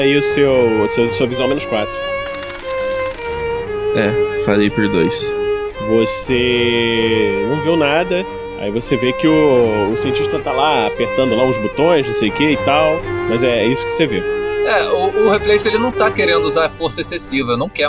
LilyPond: \new Staff \with { instrumentName = "violin" } { \time 4/4 \tempo 4 = 115 gis'4 ais'4. c''8 cis''4~ | cis''4 c''4 ais'4 gis'4~ | gis'4 ais'4 gis'4 c''4 | ais'1~ |
ais'4 c''4. ais'8 gis'4 | ais'4 c''4. ais'8 gis'8 ais'8 | c''4 f'4 ais'4 gis'4~ | gis'4 g'8 gis'8 ais'8 g'8 gis'4 | }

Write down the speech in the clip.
aí o seu, o seu sua visão menos 4. É, falei por dois. Você não viu nada. Aí você vê que o, o cientista tá lá apertando lá uns botões, não sei o que e tal. Mas é isso que você vê. É, o, o Replace ele não tá querendo usar força excessiva, não quer